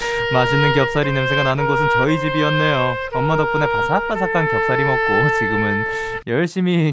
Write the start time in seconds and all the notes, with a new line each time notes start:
0.00 A#4
1.02 C5
1.57 A#4
2.07 C5
3.11 A#4
4.14 A4